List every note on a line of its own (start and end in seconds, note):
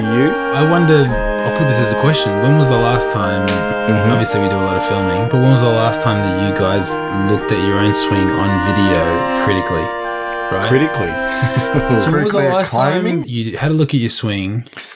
0.00 1.05 A#3
0.00 1.06 C#4
0.00 1.07 G5
0.06 1.08 A#4
1.06 2.11 G#3
1.06 4.25 D#4
1.06 2.11 C5
1.06 2.12 G#5
2.11 3.18 A#3
2.11 3.16 G4
2.11 3.18 G5
3.18 4.22 G#3
3.18 4.23 C5
3.18 5.28 F5
4.22 5.27 A#3
4.22 5.28 D4
4.22 8.45 A#4
5.27 7.38 D#3
5.27 6.86 D#4
5.27 7.40 G5
6.87 7.40 F4
7.39 8.44 D#4
7.39 8.45 G4
7.39 10.03 A#5
8.45 8.98 D4
8.45 11.07 F4
8.45 11.09 D5
9.00 9.50 C4
9.50 11.08 A#3
10.03 12.10 G5
11.07 12.10 C4
11.07 12.10 E4
11.07 11.60 C5
11.60 12.10 A#4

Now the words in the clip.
you. I wonder. I'll put this as a question. When was the last time? Mm-hmm. Obviously, we do a lot of filming, but when was the last time that you guys looked at your own swing on video critically? Right. Critically. so when was the critically last time you had a look at your swing